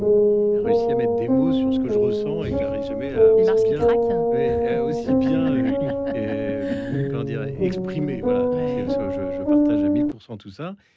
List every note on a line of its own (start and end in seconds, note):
0.00 0.63 G#3
0.64 1.27 A#3
1.27 1.87 C4
1.87 2.51 G#3
2.51 3.14 C#4
3.15 3.78 A3
3.79 5.05 A#3
5.06 5.68 C4
5.68 6.91 C#4
6.91 7.54 C#3
7.59 8.22 F#3
8.22 8.86 B3
8.87 9.45 C#4
9.45 10.09 D4